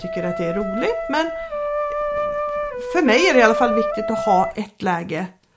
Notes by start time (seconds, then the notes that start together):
0.00 E5
1.50 D5
2.71 B4
3.04 C5
3.30 D5
3.91 E5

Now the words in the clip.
tycker att det är roligt, men för mig är det i alla fall viktigt att ha ett läge